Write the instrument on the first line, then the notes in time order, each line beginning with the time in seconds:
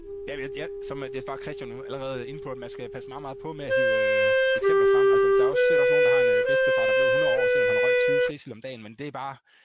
clarinet
0.00 G4
3.68 C5
4.61 G4
5.53 B4
6.45 C5
7.37 B4